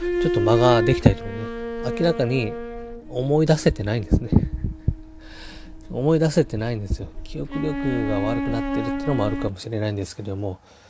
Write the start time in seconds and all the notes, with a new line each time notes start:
0.00 F4
1.02 A#3
3.00 D#4
7.50 C#4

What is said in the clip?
ちょっと間ができたりとかね、明らかに思い出せてないんですね。思い出せてないんですよ。記憶力が悪くなってるってのもあるかもしれないんですけども、